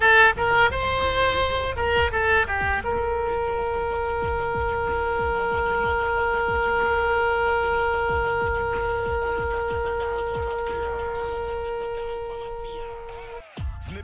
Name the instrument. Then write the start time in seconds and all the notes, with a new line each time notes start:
oboe
0.00 A4
0.37 A#4
0.71 C5
1.76 A#4
2.11 A4
2.47 G4
2.84 A#4